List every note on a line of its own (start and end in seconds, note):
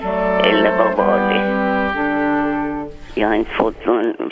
0.00 0.97 F#3
0.00 0.97 A3
0.00 0.95 A4
0.00 0.51 D5
0.51 0.95 C5
0.95 1.93 G3
0.95 1.44 B3
0.95 2.87 G4
0.95 1.90 B4
1.44 1.91 C4
1.92 2.89 D3
1.92 2.87 D4
1.92 2.89 A4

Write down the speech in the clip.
Eller vad var det? Jag har inte fått någon